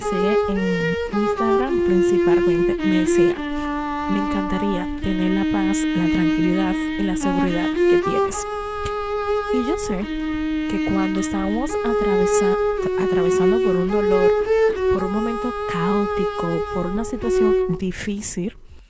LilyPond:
\new Staff \with { instrumentName = "viola" } { \time 4/4 \tempo 4 = 108 gis'4 ais'4 gis'8 g'8 f'4~ | f'4 dis'8 f'8 d'2~ | d'4 dis'2.~ | dis'4 cis'8 dis'8 f'8 g'8 gis'4~ |
gis'2 dis'2~ | dis'4 gis'2 fis'4~ | fis'4 gis'4 a'8 fis'8 gis'4~ | gis'2. fis'4 | }